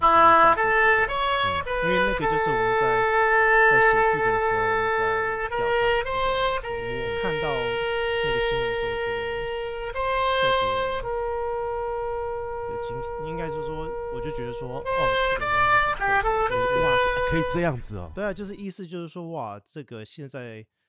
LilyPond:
\new Staff \with { instrumentName = "oboe" } { \time 4/4 \tempo 4 = 109 e'4 a'4 cis''4 b'4 | a'1~ | a'2 ais'4 c''4 | ais'1~ |
ais'2 c''2 | ais'1~ | ais'2. c''4 | d''4 g'8 a'8 b'2 | }